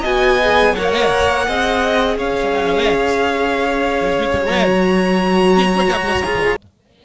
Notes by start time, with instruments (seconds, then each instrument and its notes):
0.00 cello B3, viola F#4, violin D#5 G#5
0.41 viola G#4
0.75 cello A#3, viola A#4, violin C#5 F#5
1.45 cello C4, viola G#4, violin D#5
2.16 cello C#4, violin C#5 F5
4.45 cello F#3, viola F#4, violin A#5
5.87 cello F#4
6.23 cello F4, viola G#4